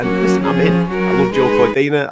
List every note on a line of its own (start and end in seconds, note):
0.00 0.46 F#3
0.00 0.40 A#3
0.00 0.87 C#4
0.00 0.42 F#4
0.40 0.87 F3
0.40 1.28 C#4
0.40 0.86 G#4
0.87 1.30 F#3
0.87 1.31 F#4
0.87 1.32 A#4
1.30 1.74 G#3
1.30 1.74 D#4
1.30 1.74 G#4
1.30 1.74 B4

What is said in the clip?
And listen, I'm in. I love Joe Cordina.